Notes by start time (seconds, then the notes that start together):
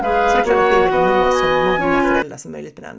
0.00 G#3 G#4 B4 F5
0.43 A#3 F#4 C#5 F#5
0.90 B3 D#5
1.32 G#5
1.77 C#4 F4 C#5
2.03 B4